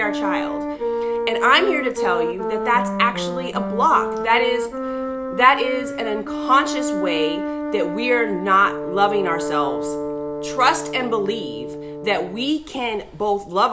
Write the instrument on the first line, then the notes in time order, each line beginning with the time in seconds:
bassoon
0.00 D4
0.78 A#3
1.54 C4
1.94 A#3
2.37 A3
2.73 G3
3.12 F3
3.52 G3
3.89 A3
4.30 A#3
4.70 C4
5.47 C#4
6.24 D4
8.59 D3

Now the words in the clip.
our child. And I'm here to tell you that that's actually a block. That is that is an unconscious way that we're not loving ourselves. Trust and believe that we can both love